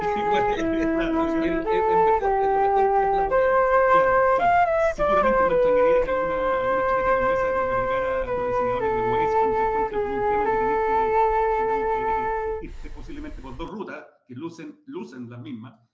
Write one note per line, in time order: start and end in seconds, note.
0.00 0.55 G#4
0.56 1.65 E4
1.65 2.20 A4
2.20 3.30 G4
3.30 4.39 C5
4.39 4.65 F5
4.65 4.92 E5
4.98 5.22 D5
5.22 5.49 C5
5.49 6.04 B4
6.07 8.25 C5
8.25 8.79 B4
8.79 9.90 A4
9.91 10.45 G#4
10.45 12.65 A4